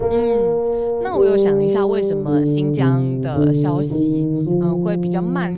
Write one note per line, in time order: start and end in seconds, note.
0.00 1.11 A#3
1.14 2.24 G3
2.24 2.76 D3
2.76 3.32 C3
3.34 3.89 D3
3.90 4.45 D#3
4.45 5.56 F3